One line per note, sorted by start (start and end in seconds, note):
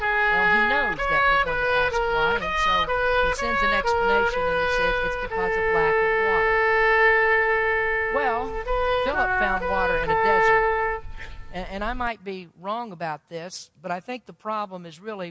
0.00 0.96 G#4
0.97 1.45 C#5
1.45 1.91 B4
1.91 2.39 A#4
2.40 2.87 D#5
2.87 3.35 B4
3.37 3.83 C#5
3.83 4.31 A#4
4.32 5.28 B4
5.30 8.66 A4
8.66 9.13 B4
9.13 9.60 F#4
9.60 10.06 B4
10.06 11.02 A4